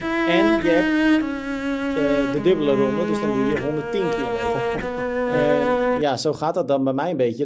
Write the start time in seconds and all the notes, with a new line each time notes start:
0.00 E4
0.62 D#4
1.21 C#4
2.36 G#3
3.58 A#3
4.81 B3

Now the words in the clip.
En je hebt de dubbele ronde. Dus dan doe je 110 kilometer. En ja, zo gaat dat dan bij mij een beetje.